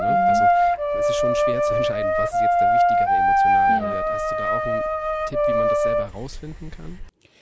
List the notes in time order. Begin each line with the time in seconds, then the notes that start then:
0.00 F5
0.77 D5
1.91 D#5
2.31 F5
3.05 G5
3.79 D#5
5.32 D5